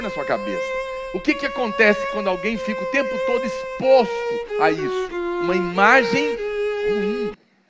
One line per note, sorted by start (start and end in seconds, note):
0.00 1.27 C5
1.29 2.54 C#5
2.54 3.82 C5
3.82 4.45 A#4
4.48 4.77 G#4
4.77 5.09 F#4
5.11 5.73 F4
5.73 6.37 A#4
6.37 7.33 G#4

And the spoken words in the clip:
na sua cabeça. O que, que acontece quando alguém fica o tempo todo exposto a isso? Uma imagem ruim